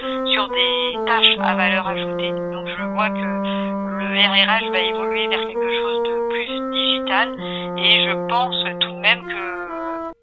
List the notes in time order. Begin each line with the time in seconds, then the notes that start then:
0.00 C4
0.47 B3
0.91 A3
1.36 G3
1.84 F3
2.77 G3
4.58 A3
5.53 A#3
6.45 C4
7.37 F3
9.21 F4
9.67 E4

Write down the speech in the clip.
sur des tâches à valeur ajoutée. Donc je vois que le RRH va évoluer vers quelque chose de plus digital et je pense tout de même que